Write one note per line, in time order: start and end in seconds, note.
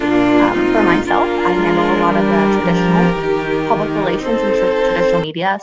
0.00 1.07 A#2
0.00 0.52 A#3
0.00 0.51 D4
0.00 1.05 F4
0.52 1.04 C4
0.52 1.05 D#4
1.04 1.56 A#3
1.04 3.15 D4
1.04 2.11 F4
1.04 4.21 A#4
1.56 2.08 G#3
2.08 2.60 G3
2.08 4.23 G4
2.62 3.15 F3
3.15 4.19 D#3
3.15 5.24 D#4
4.19 5.24 C4
4.19 5.24 A4
4.19 5.24 C5